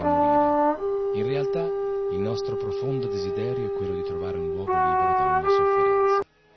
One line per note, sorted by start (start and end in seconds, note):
0.00 0.77 D4
0.77 4.66 G4
4.66 5.43 F#4
5.43 6.21 G4